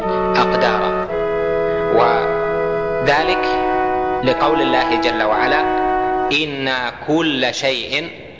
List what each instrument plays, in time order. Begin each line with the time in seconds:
0.00 bassoon F#3, clarinet F#4, oboe A4, flute D#5
1.06 bassoon E3, clarinet G#4, oboe B4, flute E5
3.16 bassoon D#4, clarinet F#4, flute F#5
4.23 bassoon E4, clarinet E4, flute G#5
5.26 bassoon D#4, clarinet F#4, flute F#5